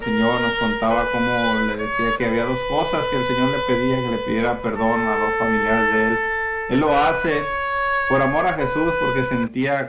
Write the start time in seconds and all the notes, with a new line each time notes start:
0.00 A#4
0.89 B4
1.78 C#5
2.19 B4
4.74 A4
6.85 B4
7.29 C#5
8.58 B4